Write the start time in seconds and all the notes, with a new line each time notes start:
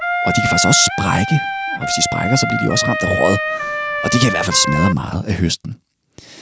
0.00 F5
0.90 G5
1.81 F5
2.69 D#5
3.58 D5
4.50 C5